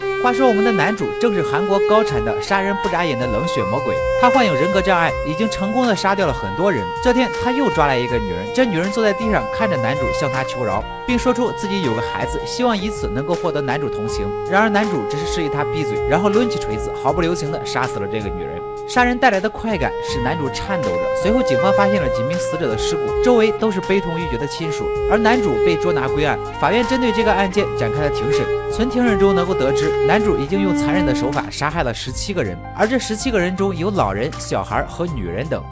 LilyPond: \new Staff \with { instrumentName = "violin" } { \time 4/4 \tempo 4 = 61 g'4 gis'4. ais'8 c''4~ | c''2 ais'2~ | ais'4 c''2 ais'4~ | ais'4 gis'2.~ |
gis'1 | ais'4 c''2 gis'4 | ais'4 gis'2 ais'4 | gis'4. g'8 gis'4 d'4 | }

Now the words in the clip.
话说，我们的男主正是韩国高产的杀人不眨眼的冷血魔鬼，他患有人格障碍，已经成功的杀掉了很多人。这天，他又抓来一个女人，这女人坐在地上，看着男主向他求饶，并说出自己有个孩子，希望以此能够获得男主同情。然而，男主只是示意她闭嘴，然后抡起锤子，毫不留情的杀死了这个女人。杀人带来的快感使男主颤抖着。随后，警方发现了几名死者的尸骨，周围都是悲痛欲绝的亲属，而男主被捉拿归案。法院针对这个案件展开了庭审。从庭审中能够得知，男主已经用残忍的手法杀害了十七个人，而这十七个人中有老人、小孩和女人等。